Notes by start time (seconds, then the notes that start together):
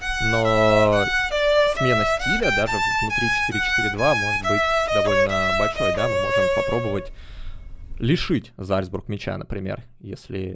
0.00 F#5
0.44 E5
0.92 F#5
1.31 D5
1.76 E5
2.19 F#5
2.43 G5
2.66 A5
3.09 G#5
3.51 F#5
3.98 G#5
4.44 E5
4.87 D#5
5.06 C#5
5.29 E5
5.75 D#5
5.97 C#5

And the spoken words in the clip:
Но смена стиля даже внутри 4-4-2 может быть довольно большой, да, мы можем попробовать лишить Зальцбург мяча, например, если...